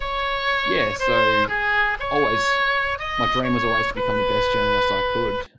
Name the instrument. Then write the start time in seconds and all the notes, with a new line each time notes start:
oboe
0.00 C#5
0.99 C5
1.48 G#4
1.99 C#5
2.98 D#5
3.43 C#5
3.95 B4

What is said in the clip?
yeah, so always my dream was always to become the best journalist I could.